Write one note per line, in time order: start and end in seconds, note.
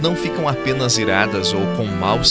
0.00 0.24 D4
0.00 0.47 F4
0.00 0.46 A4
0.00 0.93 D5
0.24 0.47 C4
0.49 0.94 A#3
0.49 0.72 E4
0.49 0.91 G4
0.72 0.89 D4
0.89 1.15 A3
0.89 1.35 E4
0.89 1.83 A4
0.89 1.37 C#5
1.15 1.38 G3
1.37 1.85 F3
1.37 1.85 A3
1.37 1.83 D5
1.83 2.29 E3
1.83 2.07 B3
1.83 2.29 G4
1.83 2.29 E5
2.07 2.29 C#4